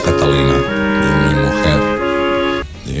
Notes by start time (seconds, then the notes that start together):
0.00 C#3 F4 G#4 C#5
0.66 G3 D#4 A#4
1.33 G#3 G#4 C5
1.97 C#4 F4 C#5